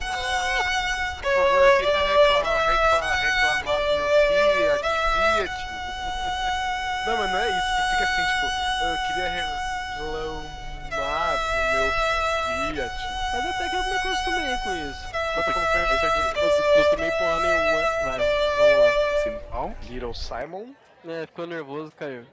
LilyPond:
\new Staff \with { instrumentName = "violin" } { \time 4/4 \tempo 4 = 99 fis''2 cis''4 d''4 | e''4 fis''4 d''2 | e''4 fis''2.~ | fis''1~ |
fis''2 e''2~ | e''4 fis''2.~ | fis''4 e''2 d''4 | e''2 d''2 | }